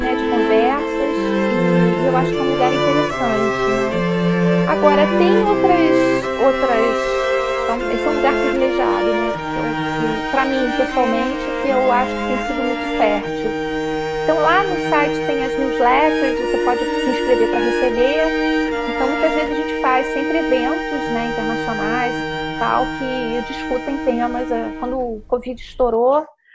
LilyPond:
<<
  \new Staff \with { instrumentName = "violin" } { \time 4/4 \tempo 4 = 77 a'4 c''2 d''4 | e''4 d''2 c''4 | e''2 f''4 d''4 | g''2. f''4~ |
f''4 g''2.~ | g''8 gis''8 ais''4. gis''8 g''4 | f''4 g''2.~ | g''1 | }
  \new Staff \with { instrumentName = "violin" } { \time 4/4 e'4 a'2~ a'8 b'8 | c''2 b'4 g'4 | c''2. ais'4~ | ais'2 c''2 |
ais'1~ | ais'1~ | ais'1~ | ais'1 | }
  \new Staff \with { instrumentName = "viola" } { \time 4/4 c'4 e'4 f'2 | g'4 a'4 g'8 f'8 e'4 | g'2 f'2 | dis'1 |
d'4 dis'2.~ | dis'4 f'8 dis'8 f'4 dis'4 | d'4 dis'2.~ | dis'1 | }
  \new Staff \with { instrumentName = "cello" } { \time 4/4 a4. g8 f8 e8 d4 | c4 f4 g4 c4 | c'4 ais4 a4 ais4 | dis4 dis'8 d'8 c'8 ais8 gis4 |
ais4 dis2. | dis'4 d'2 dis'4 | ais4 dis'2 dis4~ | dis2 dis'2 | }
>>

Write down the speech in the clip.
né, de conversas e, e eu acho que é um lugar interessante, né? Agora, tem outras, outras então, esse é um lugar privilegiado, né? Porque eu, que, para mim, pessoalmente, que eu acho que tem sido muito fértil. Então, lá no site tem as newsletters, você pode se inscrever para receber. Então, muitas vezes a gente faz sempre eventos né, internacionais e tal que discutem temas. Eh, quando o Covid estourou,